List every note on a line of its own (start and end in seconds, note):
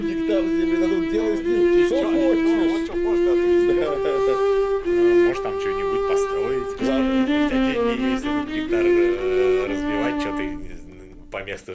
0.00 1.44 E4
1.44 1.91 F4
1.91 2.88 E4
2.92 3.85 F4
3.85 4.82 G4
4.85 5.33 F4
5.33 6.78 G4
6.79 7.27 C4
7.27 7.49 D4
7.49 7.73 C4
7.73 7.97 A#3
7.98 8.22 C4
8.22 8.46 D4
8.47 8.68 D#4
8.68 9.16 F4
9.18 9.66 F#4
9.66 10.62 D4